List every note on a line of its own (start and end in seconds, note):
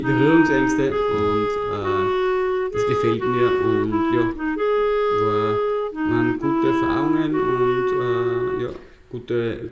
0.00 0.88 D#4
0.88 1.80 G#4
1.81 2.70 F#4
2.70 3.16 G#4
3.17 3.86 F#4
3.87 4.33 E4
4.35 4.56 D#4
4.56 5.92 G#4
5.92 6.37 D#4
6.38 7.29 E4
7.29 8.67 F#4